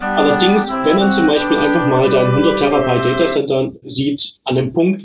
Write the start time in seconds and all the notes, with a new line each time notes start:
0.00 G3 B3 D4 G4
0.66 C3 C4 E4
1.00 F#4
1.33 B3 D4 G4 D5
2.01 G3 G4 B4
2.70 C4 C5 E5